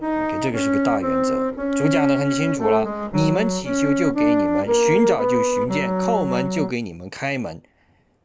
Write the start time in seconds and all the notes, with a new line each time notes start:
0.00 D#4
0.52 C#4
1.00 C4
1.56 C#4
2.58 A3
2.83 G#3
3.12 F#3
3.63 C#4
4.14 D4
4.66 A#3
5.16 B3
5.68 F#3